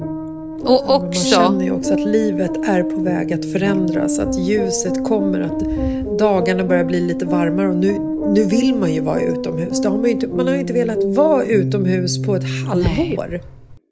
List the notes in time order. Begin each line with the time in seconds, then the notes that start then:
0.00 D#4
0.62 C#4
1.20 C4
1.83 D4
2.45 D#4
3.03 D#3
3.65 D#4
3.93 D4
4.23 C4
4.56 A#3
4.86 C4
5.16 D4
5.47 D#4
5.76 C4
6.04 G#3
6.38 A#3
6.66 C4
7.26 D4
7.87 D#4
8.20 D4
8.49 C4
9.12 B3
9.69 C4
10.31 F3
10.92 G3
11.52 C3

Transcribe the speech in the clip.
Och ja, också... Man känner ju också att livet är på väg att förändras, att ljuset kommer, att dagarna börjar bli lite varmare och nu, nu vill man ju vara utomhus. Det har man, ju inte, man har ju inte velat vara utomhus på ett halvår. Nej.